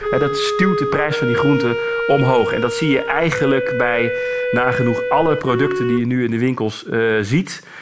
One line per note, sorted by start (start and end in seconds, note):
0.01 1.07 G#4
1.07 3.25 A#4
3.30 5.44 B4
5.44 5.99 F#4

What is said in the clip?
dat stuwt de prijs van die groente omhoog. En dat zie je eigenlijk bij nagenoeg alle producten die je nu in de winkels uh, ziet.